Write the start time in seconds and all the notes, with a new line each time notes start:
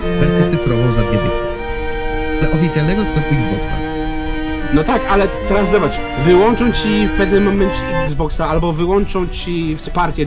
0.00 F3 F4 A4 D#5
0.51 A#3 A#4 D5
1.57 D#4 G5
2.71 D#3
4.33 D#4
4.59 D4
4.85 C4 C5
5.13 A#3
5.40 G#3 F5
5.93 A#3 D4 A#4
6.48 D#3 D#4 G5
7.02 D#4
7.29 D4
7.56 C4 C5 A5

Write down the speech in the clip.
wersję cyfrową za dwie dychy. Dla oficjalnego sklepu Xboxa. No tak, ale teraz zobacz, wyłączą ci w pewnym momencie Xboxa albo wyłączą ci wsparcie